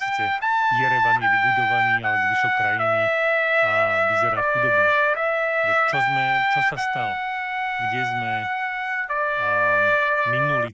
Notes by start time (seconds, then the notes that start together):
0.00 G5
0.41 A5
1.20 G5
2.02 F#5
2.78 E5
4.36 D5
5.15 E5
5.92 G5
6.76 F#5
9.08 D5